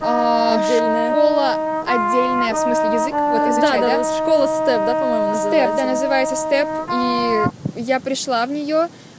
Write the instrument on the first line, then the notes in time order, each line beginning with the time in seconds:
trombone
0.01 D#4
1.86 F4
2.51 D#4
3.11 D4
3.76 D#4
6.88 F4